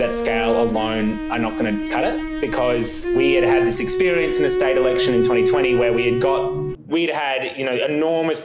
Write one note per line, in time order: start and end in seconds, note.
0.00 0.75 A#3
0.75 3.00 D#4
3.03 3.75 F4
3.75 6.75 F#4